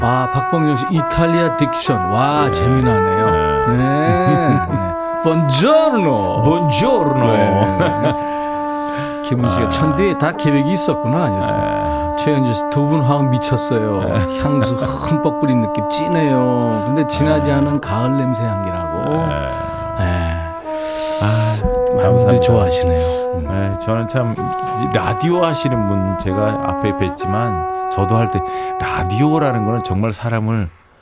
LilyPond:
\new Staff \with { instrumentName = "trombone" } { \time 4/4 \tempo 4 = 64 fis'4 e'4 fis'8 g'8 a'4 | fis'4 e'4 d'2~ | d'2 cis'4 d'4~ | d'2. c'4 |
d'2. e'4~ | e'2 dis'4 b4~ | b4 e'4 fis'4 e'4 | cis'4 fis'2. | }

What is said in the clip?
아, 박봉영 씨, 이탈리아 diction. 와, 재미나네요. 네. 네. Buongiorno. Buongiorno. 네. 김은 씨가 천디 다 계획이 있었구나. 이랬어요. 최현주 씨, 두 분 화음 미쳤어요. 향수 흠뻑 뿌린 느낌 진해요. 근데 진하지 않은 가을 냄새 향기라고. 네. 아, 많은 분들이 좋아하시네요. 음. 네, 저는 참 라디오 하시는 분 제가 앞에 뵀지만 저도 할 때 라디오라는 거는 정말 사람을